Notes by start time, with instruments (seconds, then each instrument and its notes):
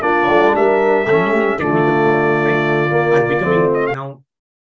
0.00 tuba A#3, trombone D4, horn F4, trumpet D5
0.28 tuba A3
0.55 tuba G3, horn A#4, trumpet E5
1.05 tuba A3, trombone C#4, horn A4
1.31 horn G4
1.59 tuba D3, trombone A3, horn F4, trumpet D5
2.89 trombone A#3, tuba A#3
3.41 tuba A3, trombone C4
3.74 trumpet D#5
3.86 trumpet F5